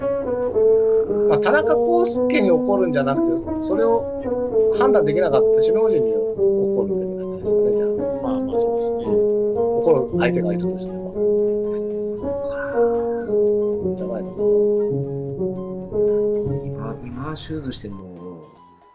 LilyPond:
\new Staff \with { instrumentName = "tuba" } { \time 4/4 \tempo 4 = 113 cis'8 b8 a4 gis4 ais4 | b2 e'8 dis'8 cis'4 | b8 a8 gis4 a2 | g4 fis4 gis4 cis'8 c'8 |
ais4 gis4 ais4 f4 | fis4 gis2 cis'4 | ais4 gis4 fis4 gis4 | cis4 fis4 gis4 cis4 | }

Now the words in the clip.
まあ、田中康介に怒るんじゃなくて、それを判断できなかった首脳陣に怒るべきなんじゃないですかね、じゃあ。まあまあそうですね。うん怒る相手がいるとすれば。うん。じゃないのかな。ー今、今手術しても、